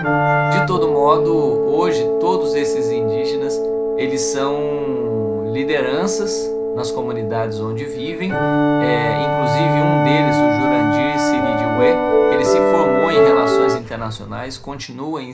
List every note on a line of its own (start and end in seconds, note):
0.00 0.69 D3
0.00 0.68 D4
0.00 11.74 A4
0.00 0.71 F5
0.68 8.31 A3
0.68 8.27 C#4
0.68 8.29 E5
8.29 10.34 D3
8.29 13.12 D4
8.29 12.43 F#5
10.34 11.37 D4
11.39 11.74 C#4
11.75 12.08 B3
11.75 13.13 B4
12.08 12.43 A3
12.44 13.11 G3
12.44 13.82 E5
13.11 13.80 A3
13.11 13.81 C#4
13.11 13.47 A4
13.47 13.81 G4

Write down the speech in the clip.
De todo modo, hoje todos esses indígenas eles são lideranças nas comunidades onde vivem. É, inclusive um deles, o Jurandir Siridiwe, ele se formou em relações internacionais, continua em